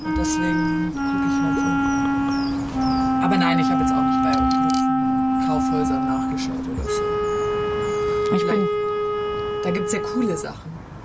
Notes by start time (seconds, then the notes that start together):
0.00 D#4
0.92 C#4
2.70 C4
6.83 G#4